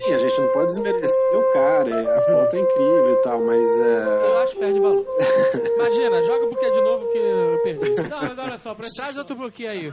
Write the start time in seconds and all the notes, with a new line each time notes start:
0.00 C5
0.76 A#4
1.02 C5
1.90 E5
2.04 D5
2.54 C5
3.28 A#4
4.02 C5
4.55 G4
5.05 C5
5.55 A#4
6.54 C5
7.00 A#4
7.76 G#4